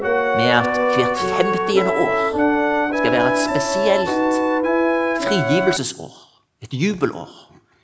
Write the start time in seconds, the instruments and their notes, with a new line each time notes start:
0.00 tuba A#3, trombone F#4, horn C#5, trumpet F#5
0.58 tuba B3, horn B4, trumpet D5
1.15 tuba F#3, horn A4, trumpet C#5
1.73 tuba C#4, trombone E4, trumpet E5
2.32 trombone D4, tuba D4, trumpet F#5
2.89 trombone E4, horn B4, trumpet G#5
3.47 tuba C#4, horn C#5, trumpet A5
4.04 tuba D#4, trombone F#4, horn B4
4.62 tuba E4, trombone E4, trumpet G#5
5.19 tuba C#4, horn C#5
5.25 trumpet F#5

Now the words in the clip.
med at hvert 50. år skal være et spesielt frigivelsesår, et jubelår.